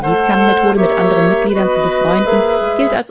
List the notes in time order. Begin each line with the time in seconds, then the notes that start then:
0.00 A3 A4 C5 F#5
0.74 A#3 G4 C#5 E5
1.48 F#4 B4 D#5
1.54 B3
2.22 A#3 G#4 E5
2.60 G#3